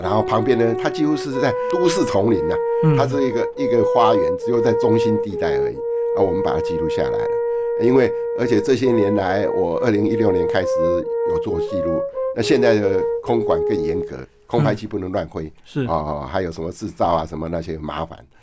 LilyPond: \new Staff \with { instrumentName = "horn" } { \time 4/4 \tempo 4 = 136 fis'2. b'4~ | b'4 ais'2 b'8 ais'8 | b'2 ais'2 | gis'4 ais'2.~ |
ais'1 | b'4 ais'4 b'8 ais'4. | c''4 ais'4 gis'8 cis''4 c''8 | gis'4 ais'4 gis'2 | }